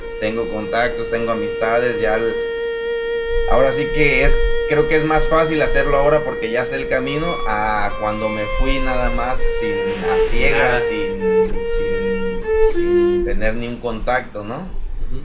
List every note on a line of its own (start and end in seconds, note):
0.00 7.88 A#4
7.89 9.38 C5
9.38 9.99 A#4
10.01 10.31 A4
10.31 11.19 A#4
11.19 11.49 A4
11.54 12.43 A#4
12.43 12.74 A4
12.74 13.34 F4